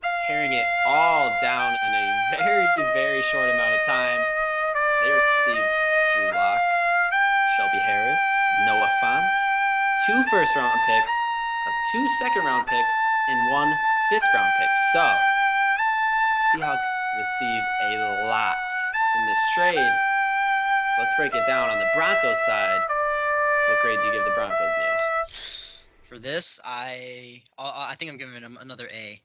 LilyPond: \new Staff \with { instrumentName = "trumpet" } { \time 4/4 \tempo 4 = 76 f''2 g''4 f''8 dis''8~ | dis''2 d''4 dis''4 | f''4 g''2.~ | g''4 a''4 ais''2 |
a''2 g''2 | a''4 fis''2. | a''4 g''2 e''4~ | e''4 d''2 e''4 | }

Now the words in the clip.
tearing it all down in a very, very short amount of time. They receive Drew Lock, Shelby Harris, Noah Fant, two first round picks, uh, two second round picks, and one fifth round pick. So the Seahawks received a lot in this trade. So let's break it down on the Broncos side. What grade do you give the Broncos, Neal? For this, I I think I'm giving them another A.